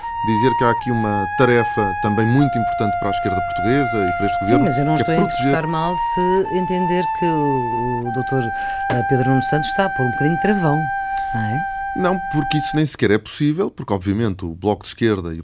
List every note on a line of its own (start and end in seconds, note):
0.00 0.80 A#5
0.80 2.39 G#5
2.39 5.59 F5
5.59 6.39 A#5
6.43 8.03 A5
8.04 12.81 G5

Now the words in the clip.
dizer que há aqui uma tarefa também muito importante para a esquerda portuguesa e para este governo. Sim, mas eu não é estou é a interpretar mal se entender que o, o doutor eh, Pedro Nuno Santos está a pôr um bocadinho de travão, não é? Não, porque isso nem sequer é possível, porque obviamente o Bloco de Esquerda e o